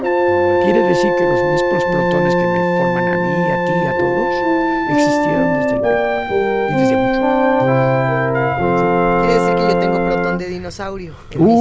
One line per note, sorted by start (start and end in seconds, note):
0.00 1.85 F4
0.00 7.18 F4
0.00 4.85 C5
0.00 5.80 A5
1.85 3.93 F3
3.97 4.41 F4
4.41 4.86 E4
4.86 5.32 D4
4.86 6.27 D5
5.33 5.79 C4
5.81 6.27 A#3
5.81 8.33 G5
6.28 6.73 G3
6.28 6.71 A#4
6.71 7.60 C4
6.71 8.08 C5
7.20 7.66 D4
7.60 8.52 C3
7.66 8.58 E4
8.08 8.54 A#4
8.33 10.41 F5
8.57 10.42 F3
8.57 10.43 C4
8.57 10.42 A4